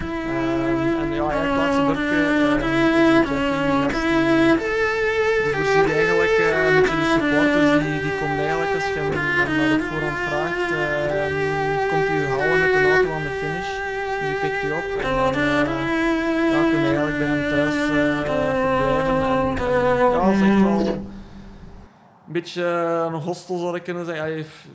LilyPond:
\new Staff \with { instrumentName = "cello" } { \time 4/4 \tempo 4 = 92 e'2 cis'4 d'4 | e'4 cis'4 e'4 a'4~ | a'8 g'8 a'4 fis'8 e'8 d'4 | g'2 f'8 dis'8 f'4~ |
f'4 g'2 fis'4 | g'2. c'8 d'8 | e'2 d'2 | c'2 b4 g4 | }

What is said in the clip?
Ehm, en ja, eigenlijk het laatste dorpje ehm, is die Jeffrey, die gast, die, die voorziet eigenlijk eh, een beetje de supporters. Die, die komt eigenlijk, als je hem, hem dat op voorhand vraagt, komt hij je halen met een auto aan de finish. Dus die pikt hij op en dan eh, ja, kun je eigenlijk bij hem thuis eh, verblijven. En, en ja, dat is echt wel een beetje een hostel zou ik kunnen zeggen.